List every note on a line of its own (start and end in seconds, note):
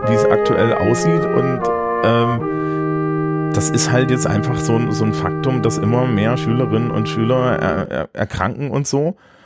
0.00 0.79 G#3
0.00 1.20 G#4
0.00 0.39 C5
0.00 1.61 D#5
0.41 0.80 A#4
0.81 1.59 F3
0.81 1.59 G#4
1.21 1.60 G4
1.59 2.37 A#3
1.59 2.39 F4
1.59 7.85 A#4
1.59 2.39 D5
2.37 7.85 D#3
2.37 7.85 G4
2.37 7.85 D#5